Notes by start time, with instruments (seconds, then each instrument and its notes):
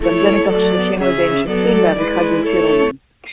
0.00 cello A3, viola E4, violin A4 C#5
0.48 cello F#3, viola A3, violin D5
0.76 viola B3
0.97 cello C#3, viola C#4, violin G#4 E5
1.45 cello F#3, viola B3, violin A4 D5
1.74 viola A3
1.95 cello G#3, viola E4, violin B4
2.43 cello A3, violin A4 C#5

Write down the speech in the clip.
גם זה מתוך 30 רגעים שותקים בעריכת דייטי רונן.